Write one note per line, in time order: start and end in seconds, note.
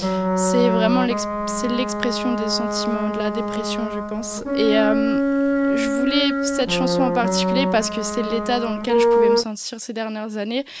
0.00 1.08 F#3
1.08 4.41 G#3
4.43 6.66 C#4
6.66 7.21 F3
7.21 7.77 F#3
7.77 8.87 G#3
8.87 9.42 A#3